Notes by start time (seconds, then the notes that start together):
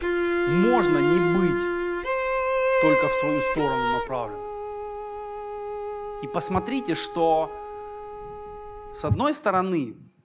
0.01 F4
2.03 C5
3.57 A#4
4.07 G#4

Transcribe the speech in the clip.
Можно не быть только в свою сторону направленным. И посмотрите, что с одной стороны